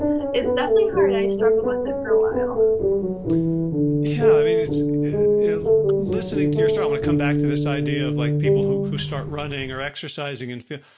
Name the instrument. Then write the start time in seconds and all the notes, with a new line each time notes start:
tuba
0.00 D4
0.19 C#4
0.44 B3
0.67 A3
0.94 G3
1.38 A3
1.63 B3
1.85 C#4
2.07 A3
2.33 B3
2.55 A3
2.81 G3
3.01 F#3
3.26 E3
3.71 D3
4.20 A3
4.67 D3
5.12 G#3
5.64 A3
5.83 G3
6.08 F#3
6.32 D3
6.55 A3
7.02 D3
8.43 G3